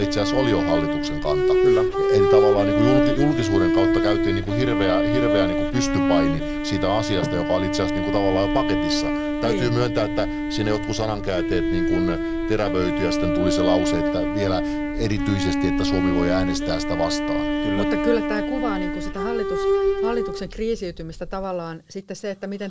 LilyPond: \new Staff \with { instrumentName = "viola" } { \time 4/4 \tempo 4 = 94 d'2 fis'4 g'4 | d'4 e'2 d'4~ | d'4 cis'4 d'2~ | d'1~ |
d'4.~ d'16 e'2 d'16~ | d'2.~ d'8. cis'16~ | cis'2 d'2~ | d'2 g'2 | }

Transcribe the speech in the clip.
itse asiassa oli jo hallituksen kanta. Kyllä. Eli tavallaan niin kuin julki, julkisuuden kautta käytiin niin kuin hirveä, hirveä niin kuin pystypaini siitä asiasta, joka oli itse asiassa niin kuin tavallaan jo paketissa. Täytyy Niin. myöntää, että siinä jotkut sanankäänteet niin kuin terävöity ja sitten tuli se lause, että vielä erityisesti, että Suomi voi äänestää sitä vastaan. Kyllä. Mutta kyllä tämä kuvaa niin kuin sitä hallitus, hallituksen kriisiytymistä tavallaan sitten se, että miten